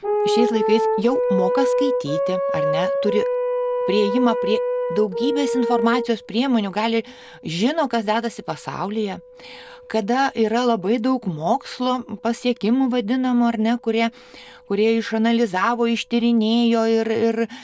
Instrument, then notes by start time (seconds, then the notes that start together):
horn
0.02 G#4
0.52 A4
1.04 B4
2.05 C#5
3.05 B4
5.11 A#4
6.10 B4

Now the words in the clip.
šiais laikais jau moka skaityti, ar ne, turi prieimą prie daugybės informacijos priemonių, gali žino, kas dedasi pasaulyje, kada yra labai daug mokslo pasiekimų vadinamų, ar ne, kurie, kurie išanalizavo, ištyrinėjo ir, ir,